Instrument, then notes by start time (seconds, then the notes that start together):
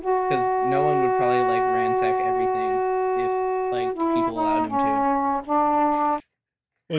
saxophone
0.00 F#4
3.94 E4
4.32 D#4
4.67 C#4
5.44 D4